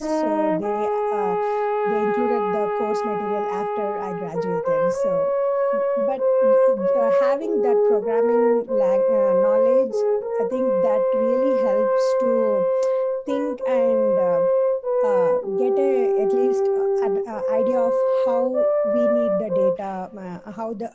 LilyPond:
\new Staff \with { instrumentName = "horn" } { \time 4/4 \tempo 4 = 97 dis'4 gis'2.~ | gis'2. ais'8 c''8 | cis''2 c''4 cis''4 | gis'4 ais'4 c''2 |
gis'8 ais'8 c''2.~ | c''4. b'8 c''2 | b'4 g'2. | c''2 d''4. c''8 | }